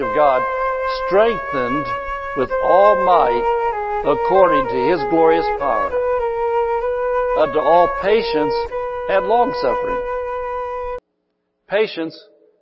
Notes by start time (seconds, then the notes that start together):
0.01 C5
1.25 C#5
2.49 C5
3.10 A#4
3.71 G#4
4.03 A#4
4.34 C5
4.64 A#4
4.96 G#4
5.58 C#5
5.90 B4
6.19 A#4
6.80 B4
7.42 C#5
8.06 A#4
8.69 B4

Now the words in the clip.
of God, strengthened with all might according to His glorious power, unto all patience and long suffering. Patience